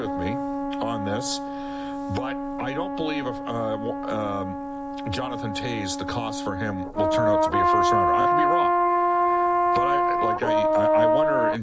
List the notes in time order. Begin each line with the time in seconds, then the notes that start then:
0.00 C#4
6.95 D#4
7.52 F4
10.45 D#4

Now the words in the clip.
with me on this, but I don't believe if, uh, um, Jonathan Toews, the cost for him will turn out to be a first rounder. I could be wrong. But I like I I wonder in